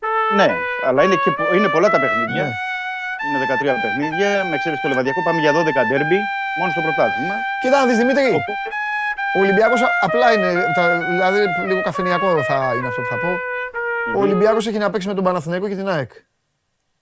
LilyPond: \new Staff \with { instrumentName = "trumpet" } { \time 4/4 \tempo 4 = 131 a'4 b'4 cis''4 d''4 | e''4 fis''2 a''4 | g''8. a''16 g''2 a''4~ | a''4 g''2.~ |
g''2 f''8 g''8 gis''4 | g''4 f''4 dis''4 f''4 | fis''4 f''8 dis''8 cis''4 dis''8 cis''8 | b'2 ais'4 gis'4 | }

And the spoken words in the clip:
Ναι, αλλά είναι, και, πο- είναι πολλά τα παιχνίδια. Ναι. Είναι 13 παιχνίδια. Με εξαίρεση το Λεβαδιακό, πάμε για 12 ντέρμπι, μόνο στο πρωτάθλημα. Κοίτα να δεις Δημήτρη, Οπότε, ο Ολυμπιακός α- απλά είναι, τα- δηλαδή λίγο καφενιακό θα είναι αυτό που θα πω. Ο Ολυμπιακός έχει να παίξει με τον Παναθηναϊκό και την ΑΕΚ.